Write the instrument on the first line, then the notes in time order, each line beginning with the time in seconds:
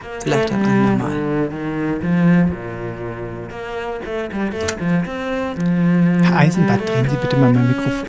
cello
0.01 A#3
0.26 A3
0.50 G3
1.01 D3
1.51 D#3
2.02 F3
2.50 A#2
3.50 A#3
4.05 A3
4.32 G3
4.52 A3
4.79 F3
5.05 C4
5.56 F3
6.54 G3
6.79 A3
7.06 B3
7.54 C#4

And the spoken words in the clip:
vielleicht ein andermal. Herr Eisenbart, drehen Sie bitte mal mein Mikrofon.